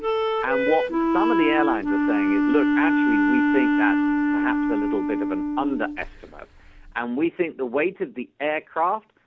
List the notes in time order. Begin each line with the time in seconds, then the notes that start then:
0.00 A4
0.47 B4
0.90 E4
1.80 D4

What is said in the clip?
And what some of the airlines are saying is, look, actually, we think that's perhaps a little bit of an underestimate. And we think the weight of the aircraft,